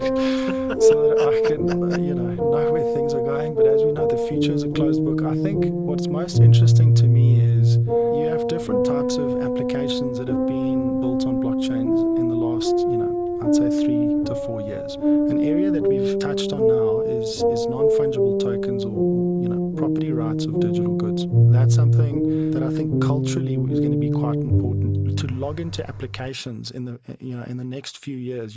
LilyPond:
\new Staff \with { instrumentName = "tuba" } { \time 4/4 \tempo 4 = 76 c'4 a4 f4 ais4~ | ais8 a8 ais8 d8 dis4 f4 | ais,2 ais4 b4~ | b4 c'2 e'4 |
f'4 d'4 cis'4 d'4 | g4 a4 ais8 a8 g4 | f4 dis4 f4 ais,4 | dis4 c4 d4 g,4 | }